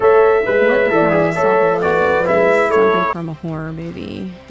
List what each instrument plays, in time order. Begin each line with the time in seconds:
0.00 tuba A3, trombone A4, horn C#5, trumpet E5
0.44 tuba G#3, horn B4, trombone B4
0.68 horn C#5
0.89 tuba E3, trombone A4, horn D5
1.10 trombone G#4
1.34 tuba A3, trombone A4, horn C#5
1.81 trombone F#4, horn B4, trumpet D5
2.25 tuba G#3, trombone E4, trumpet E5
2.68 tuba A3, horn A4, trumpet C#5